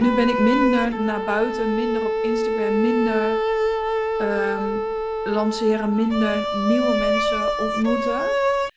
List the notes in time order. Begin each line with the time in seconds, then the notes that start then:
0.00 B4
0.91 A4
6.10 D5
7.84 C#5